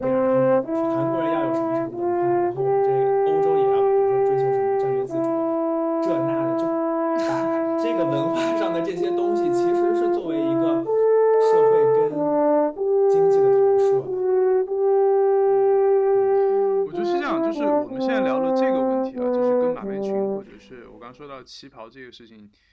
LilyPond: \new Staff \with { instrumentName = "horn" } { \time 4/4 \tempo 4 = 94 c'4 e'2 f'4 | g'1 | e'1~ | e'2 f'2 |
e'4 a'2 d'4 | g'2 fis'4 g'4~ | g'2~ g'8 f'8 e'8 d'8 | c'2 b4 g4 | }